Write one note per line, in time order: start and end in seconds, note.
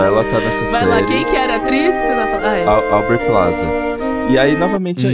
0.00 0.82 G3
0.00 3.18 D#4
0.00 0.81 A#4
0.00 0.81 D#5
0.82 1.22 G#3
0.82 1.60 G#4
0.82 1.62 C5
1.22 1.62 A#3
1.60 2.00 C4
1.60 2.40 G4
1.60 2.38 D#5
2.00 2.39 A#3
2.38 3.19 A3
2.38 3.19 C5
2.38 3.98 F5
3.18 4.00 A#3
3.18 3.98 D4
3.18 4.39 A#4
3.99 4.77 C4
3.99 4.77 D#4
3.99 4.77 D#5
4.42 4.77 A4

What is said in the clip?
Ela tá nessa Vai série. lá, quem que era a atriz que você tá falando? Ah, é. Al- Aubrey Plaza. E aí, novamente, é Hum.